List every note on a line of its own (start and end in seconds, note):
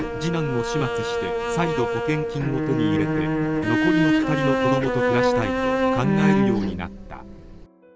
0.00 2.40 A#3
2.43 3.62 D#3
3.62 4.22 D#4
4.22 4.82 C4
4.84 5.42 B3
5.42 6.01 C4
6.01 6.61 G3